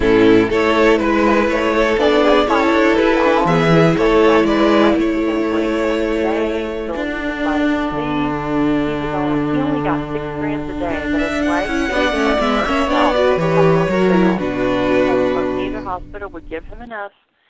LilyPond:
<<
  \new Staff \with { instrumentName = "violin" } { \time 4/4 \tempo 4 = 121 a'4 cis''4 b'4 cis''4 | d''4 cis''4 b'4 e''4 | cis''4 d''4 cis''2~ | cis''2 fis''2~ |
fis''1~ | fis''2~ fis''8 e''8 fis''4~ | fis''4 e''4 d''4 cis''4~ | cis''4 b'2. | }
  \new Staff \with { instrumentName = "violin" } { \time 4/4 e'4 a'4 b'4. a'8~ | a'8 gis'8 a'2 gis'4 | a'4 b'4 a'2~ | a'1~ |
a'1~ | a'1 | d''4. cis''4 b'4. | ais'4 fis'2. | }
  \new Staff \with { instrumentName = "viola" } { \time 4/4 cis'4 e'2. | d'4 e'4. d'16 cis'16 b8 e'8~ | e'1~ | e'2 d'2~ |
d'1~ | d'2.~ d'8 e'8 | d'8 cis'8 b8 cis'8 d'8 fis'8 g'4 | fis'8 e'8 d'2. | }
  \new Staff \with { instrumentName = "cello" } { \time 4/4 a,4 a4 gis4 a4 | b4 cis'8 d'8 e'4 e4 | a4 gis4 a2~ | a2 d'2 |
d1~ | d2 d'4. cis'8 | b8 a8 gis8 ais8 b4 e4 | fis4 b,2. | }
>>